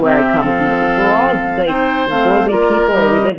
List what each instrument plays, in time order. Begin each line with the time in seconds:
0.00 bassoon C3, clarinet C4, oboe G4, flute E5
0.40 bassoon F3, oboe A4, flute F5
1.66 bassoon C4, clarinet D#4, oboe C5, flute G5
2.09 bassoon A3, clarinet C4, flute F5
2.47 bassoon A#3, clarinet F4, oboe A#4, flute D5
2.90 bassoon G3, clarinet G4, flute D#5